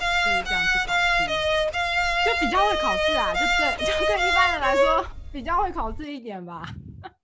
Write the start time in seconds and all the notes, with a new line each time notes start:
0.00 F5
0.45 F#5
0.87 F5
1.27 D#5
1.73 F5
2.54 D#5
3.34 F5
3.78 D#5
4.16 F5
4.62 C#5